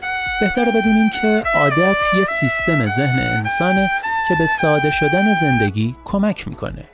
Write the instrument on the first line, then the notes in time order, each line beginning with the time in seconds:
trumpet
0.02 F#5
0.56 G5
1.13 F#5
1.44 E5
1.70 D5
2.27 E5
2.86 F#5
3.44 G5
4.02 A5
4.58 G5